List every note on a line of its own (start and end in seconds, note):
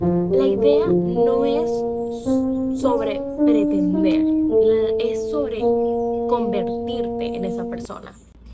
0.01 0.29 F3
0.29 0.57 G3
0.57 0.85 A3
0.86 1.14 F3
1.14 2.25 A#3
2.25 2.81 C4
2.82 3.37 C#4
3.37 3.93 D4
3.93 4.49 D#4
4.49 5.60 A3
5.60 7.84 A#3